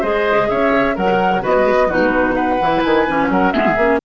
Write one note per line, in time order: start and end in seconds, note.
0.00 0.49 G#3
0.00 0.94 G#4
0.00 0.47 C5
0.00 0.49 D#5
0.49 0.97 C#4
0.49 0.95 C#5
0.49 0.96 E5
0.94 1.43 F#3
0.94 1.41 A#4
0.94 1.42 A#4
0.94 1.43 F#5
1.41 1.91 B3
1.41 1.88 F#4
1.41 1.88 B4
1.41 1.90 D#5
1.88 2.60 B2
1.88 2.59 D#4
1.88 2.35 F#4
1.88 2.35 B4
2.35 3.29 B4
2.35 2.81 F#5
2.60 2.83 E3
2.60 3.07 E4
2.83 3.08 D#3
2.83 3.30 G#5
3.07 3.30 E3
3.07 3.53 C#4
3.30 3.53 F#3
3.30 3.53 A#4
3.30 3.51 F#5
3.51 3.76 G#3
3.51 3.77 B3
3.51 3.99 G#4
3.51 3.98 E5
3.76 3.99 A#3
3.76 3.99 C#4